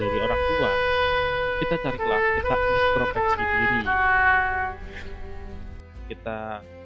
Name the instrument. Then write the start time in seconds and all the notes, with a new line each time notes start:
oboe
0.00 B4
1.98 A4
2.43 B4
3.15 A4
3.37 G#4
3.85 F#4